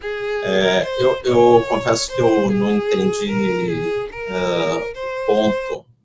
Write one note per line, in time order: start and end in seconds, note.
0.01 0.60 G#4
0.60 0.81 A#4
0.81 1.22 C5
1.25 2.07 C#5
2.08 2.48 C5
2.48 3.27 G#4
3.27 3.68 A#4
3.68 4.09 G#4
4.11 4.94 A#4
4.94 5.75 C5